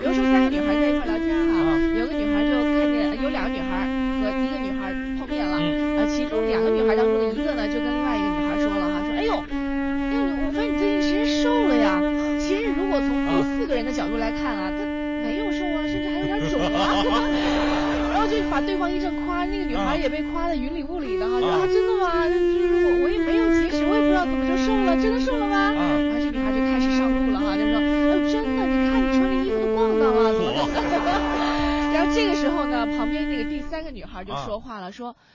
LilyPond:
\new Staff \with { instrumentName = "viola" } { \time 4/4 \tempo 4 = 57 c'8 d'8 e'4 d'4 c'4~ | c'4 d'4 a4 d'4~ | d'4 cis'4 d'2 | cis'4 d'2.~ |
d'1 | fis'4 f'4 e'8 d'8 c'4 | d'4 c'4 d'4 c'4 | a4 d'2. | }